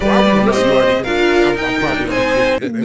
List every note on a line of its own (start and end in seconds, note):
0.00 0.51 G3
0.00 1.04 G4
0.00 0.49 B4
0.00 0.51 D5
0.51 1.03 C4
0.51 1.02 C5
0.51 1.03 D#5
1.02 1.54 D4
1.02 1.57 F4
1.02 2.06 A#4
1.02 1.56 F5
1.54 1.80 D#4
1.54 2.58 D#4
1.54 2.08 G5
1.83 2.08 D4
2.08 2.58 C4
2.08 2.58 C5
2.08 2.58 G#5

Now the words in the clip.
Why are we oh no, you already there. I'm, I'm probably already there. Yeah, they not.